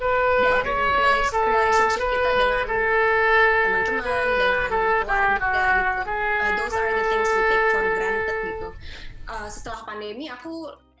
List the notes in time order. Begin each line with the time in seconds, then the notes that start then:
0.00 B4
0.64 C#5
1.31 A4
1.99 B4
2.67 A4
4.04 B4
4.70 A4
5.07 G4
5.39 F#4
6.05 G#4
6.71 A4